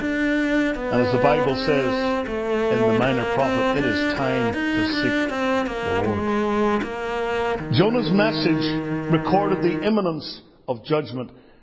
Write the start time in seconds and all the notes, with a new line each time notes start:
0.00 D4
0.75 B3
1.48 C4
2.26 A3
3.04 A#3
3.40 C4
3.79 D4
4.17 A#3
4.53 D#4
4.92 D4
5.29 C4
5.66 A#3
6.05 G#3
6.83 A#3
7.59 D#3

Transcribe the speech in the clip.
And as the Bible says in the minor prophet, it is time to seek the Lord. Jonah's message recorded the imminence of judgment.